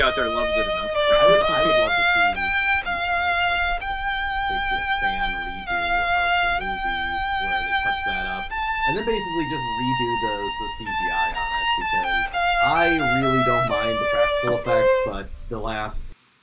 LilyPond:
\new Staff \with { instrumentName = "violin" } { \time 4/4 \tempo 4 = 127 dis''2 d''4 dis''4 | f''4 g''4 f''2 | g''1 | f''2 g''2~ |
g''2 a''4 ais''4~ | ais''2. a''4 | ais''4 a''8 g''8 f''4 g''8 f''8 | e''4 d''2 c''4 | }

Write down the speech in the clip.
out there loves it enough. I would I would love to see uh, like a basically a fan redo of the movie where they touch that up and then basically just redo the the CGI on it because I really don't mind the practical effects, but the last